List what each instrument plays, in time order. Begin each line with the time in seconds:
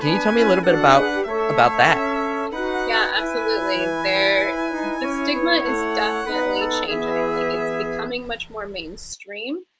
0.00 bassoon B3, saxophone D4, trumpet B4, violin G#5
0.31 bassoon C#4, saxophone E4
0.62 bassoon D4, saxophone F#4, trumpet A4, violin F#5
0.94 saxophone G#4, trumpet B4
1.12 saxophone G4
1.23 bassoon A3, trumpet C#5, violin E5
1.30 saxophone A4
1.87 bassoon C#4
2.50 bassoon D#4, saxophone F#4, trumpet B4, violin F#5
3.12 saxophone E4, bassoon E4, violin G#5
3.75 bassoon E3
4.42 bassoon E4
4.71 bassoon D#4
5.01 bassoon C#4, trumpet C#5
5.32 bassoon B3
5.63 bassoon A3, violin F#5
6.24 bassoon B3, saxophone D#4, trumpet B4
6.59 trumpet A4
6.88 bassoon E3, saxophone B3, trumpet G#4, violin E5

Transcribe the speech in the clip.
Can you tell me a little bit about about that? Yeah, absolutely. There the stigma is definitely changing. Like it's becoming much more mainstream